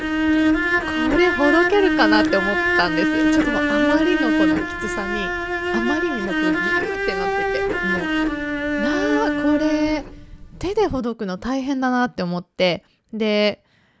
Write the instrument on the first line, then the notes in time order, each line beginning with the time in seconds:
cello
0.00 D#4
0.54 F4
0.81 D#4
1.14 F4
1.70 D#4
2.28 F4
2.83 D#4
3.43 D4
3.98 D#4
4.58 F4
6.28 D#4
6.54 F4
6.83 G4
7.72 F4
7.99 D#4
8.26 D4